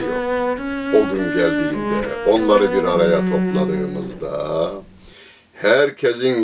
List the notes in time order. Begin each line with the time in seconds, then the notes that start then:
0.00 B3
0.57 C#4
1.16 D4
1.74 G#3
2.05 A#3
2.38 B3
2.93 F#3